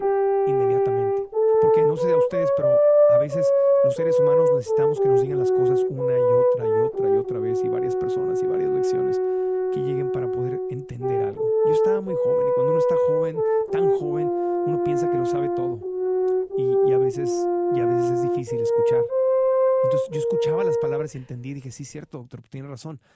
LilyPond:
\new Staff \with { instrumentName = "horn" } { \time 4/4 \tempo 4 = 91 g'2 a'4 b'8 cis''8 | d''4 cis''4 b'4 a'8 g'8 | fis'4 b'4 a'8 g'8 fis'4~ | fis'1~ |
fis'8. g'8 a'4 b'4.~ b'16~ | b'16 a'8 g'8 f'2~ f'8. | fis'4 g'4 f'2 | ais'4 c''4. ais'4. | }